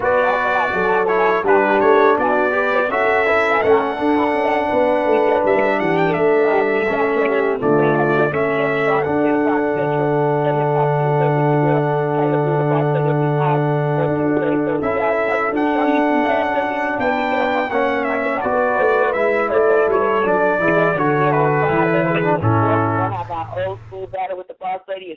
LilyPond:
<<
  \new Staff \with { instrumentName = "trumpet" } { \time 4/4 \tempo 4 = 83 d''4. cis''8 b'8 cis''8 d''4 | e''4 fis''2~ fis''8 e''8 | fis''16 g''16 e''2 d''4 e''8~ | e''8 fis''2.~ fis''8~ |
fis''1~ | fis''8 e''4 fis''2 g''8~ | g''8 fis''8 e''8 d''4 e''8 d''8 cis''8 | d''4 cis''8 b'4. a'4 | }
  \new Staff \with { instrumentName = "horn" } { \time 4/4 b'4 a'4 g'4 fis'8 b'8 | a'2~ a'8 b'4. | g'8 a'4. g'8 f'4 a'8~ | a'1~ |
a'1~ | a'2.~ a'8 b'8~ | b'8 cis''4 b'4. a'4~ | a'8 gis'8 a'4. gis'8 e'4 | }
  \new Staff \with { instrumentName = "trombone" } { \time 4/4 fis'4. e'8 d'4. g'8 | fis'8 e'8 cis'8 d'2~ d'8~ | d'4. cis'4 a4 cis'8~ | cis'8 d'2.~ d'8~ |
d'1~ | d'8 e'4 d'2~ d'8~ | d'8 cis'4 fis'4 e'4. | d'8 e'8 fis'4 e'8. d'16 cis'4 | }
  \new Staff \with { instrumentName = "tuba" } { \time 4/4 b4 fis4 g8 a8 b4 | cis'4 a8 d'8 cis'8 b8 a8 g8 | e8 a8 g8 a4 d4 a8~ | a8 d'4 d2~ d8~ |
d2.~ d8 d'8~ | d'8 cis'4 d'4 cis'4 b8~ | b8 ais4 b8 a8 gis8 a8 g8 | fis8 e8 d4 e4 a,4 | }
>>